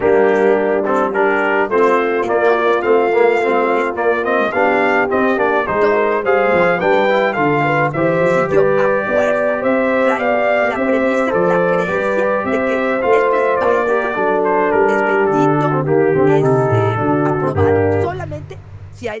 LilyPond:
<<
  \new Staff \with { instrumentName = "trumpet" } { \time 4/4 \tempo 4 = 106 g'4. a'8 ais'4 c''4 | d''4 f''2 d''8 dis''8 | f''4 dis''8 d''8 c''4 f''4 | g''4 f''4 e''4 d''4~ |
d''4 e''4 f''4 e''4 | d''2 e''4 f''8 e''8 | d''4. c''8 ais'4 a'4 | g'4 a'2 g'4 | }
  \new Staff \with { instrumentName = "horn" } { \time 4/4 d'2 g'4 f'4~ | f'1 | g'2 gis'8 ais'8 c''4 | b'4 a'8 b'8 c''4 b'4 |
d''4 c''4 d''4 c''4~ | c''4 b'4 c''2~ | c''8 ais'8 a'4. g'4 fis'8 | g'2 fis'4 d'4 | }
  \new Staff \with { instrumentName = "trombone" } { \time 4/4 ais4. c'8 d'4 c'4 | ais4 c'8 ais8 c'4 ais8 c'8 | d'4 c'8 d'8 dis'4 gis'4 | d'8 e'8 f'4 g'2~ |
g'1 | a'4 g'2 f'4~ | f'8 g'8 d'2~ d'8. c'16 | ais8 c'16 d'16 dis'4 d'8. c'16 ais4 | }
  \new Staff \with { instrumentName = "tuba" } { \time 4/4 g2. a4 | ais4 a2 ais4 | b4 c'8 ais8 gis4 g8 f8 | g4 d4 e8 f8 g4 |
b4 c'4 b4 c'4 | f4 g4 c'4 a4 | ais4 fis4 g4 d4 | dis8 d8 c8 a,8 d4 g,4 | }
>>